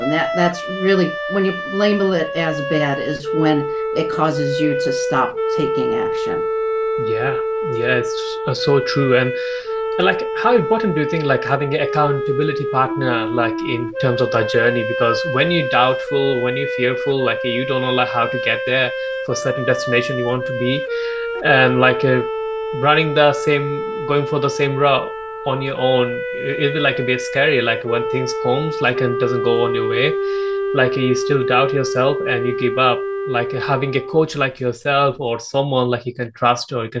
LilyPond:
\new Staff \with { instrumentName = "clarinet" } { \time 4/4 \tempo 4 = 56 e''8 d''4. cis''4 a'4 | b'4 a'2. | b'4 a'2 gis'4 | e'4 c''2 b'4 |
c''2 d''4 c''8 ais'8 | a'1 | b'2 a'4 g'4~ | g'1 | }